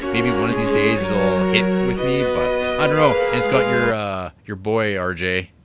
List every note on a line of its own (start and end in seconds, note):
0.00 0.47 A#3
0.00 0.98 C#4
0.00 0.51 F#4
0.00 1.96 C#5
0.47 0.96 G#3
0.47 1.00 G#4
0.99 1.97 F#3
0.99 2.96 F#4
0.99 1.97 A#4
1.96 2.95 B3
1.96 3.91 B4
1.96 2.94 D#5
2.95 3.43 A#3
2.95 3.91 G#4
2.95 3.91 F5
3.43 3.91 G#3